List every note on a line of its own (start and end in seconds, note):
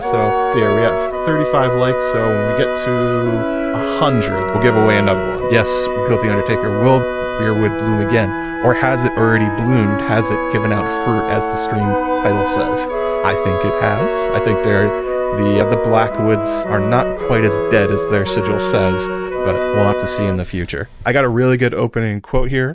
0.00 1.08 A#3
0.00 3.23 F#4
0.00 1.08 C#5
0.00 0.54 F#5
0.58 1.11 E5
1.09 2.16 B3
1.09 4.30 B4
1.09 3.23 D#5
2.18 3.24 B2
3.23 4.31 C#4
3.23 3.75 E4
3.23 5.37 E5
3.75 4.29 G#4
4.30 5.39 F#3
4.30 7.52 F#4
4.30 5.37 A#4
5.37 6.44 B3
5.37 9.67 B4
5.37 7.52 D#5
6.44 7.52 B2
7.52 8.59 E3
7.52 11.80 E4
7.52 10.74 G#5
8.59 9.13 E4
9.13 9.67 D#4
9.67 10.19 C#4
9.67 11.79 C#5
10.19 10.73 B3
10.73 11.79 A3
10.73 12.89 F#5
11.79 13.93 B3
11.79 12.87 D#4
11.79 12.86 B4
12.88 13.95 G#4
12.88 15.02 C#5
12.88 15.02 E5
13.95 15.03 A#3
13.95 16.10 F#4
15.02 15.52 B3
15.02 18.23 B4
15.02 16.10 D#5
15.52 16.06 A#3
16.09 16.62 G#3
16.09 16.63 E4
16.09 16.63 E5
16.63 17.16 F#3
16.63 17.16 F#4
16.63 17.17 D#5
17.16 18.23 E3
17.16 18.23 G#4
17.16 19.30 C#5
18.23 19.30 F#3
18.23 20.39 F#4
18.23 19.29 A#4
19.29 20.42 B2
19.29 20.37 B4
19.29 20.37 D#5